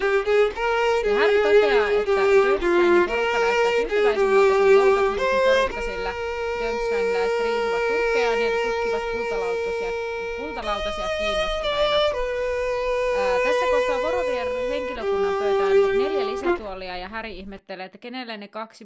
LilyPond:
\new Staff \with { instrumentName = "violin" } { \time 4/4 \tempo 4 = 116 g'8 gis'8 ais'4 gis'2 | g'4 f'4 ais'4. gis'8 | g'2 c''4 ais'4~ | ais'1~ |
ais'1~ | ais'8 dis''2 d''4 b'8~ | b'1~ | b'4 g'2~ g'8. f'16 | }